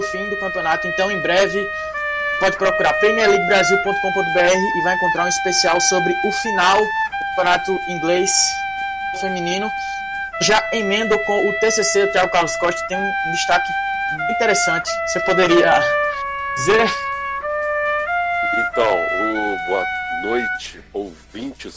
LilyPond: \new Staff \with { instrumentName = "trumpet" } { \time 4/4 \tempo 4 = 93 dis''2. d''4 | dis''4 f''4 g''4 a''4 | g''2 a''4 g''4~ | g''1 |
e''1 | g''2 f''4 e''4 | d''4 cis''2 d''4 | f''4 e''4 fis''2 | }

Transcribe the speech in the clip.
fim do campeonato. Então, em breve, pode procurar premierleaguebrasil.com.br e vai encontrar um especial sobre o final do campeonato inglês feminino. Já emendo com o TCC, o Thiago Carlos Costa tem um destaque interessante. Você poderia dizer? Então, o boa noite, ouvintes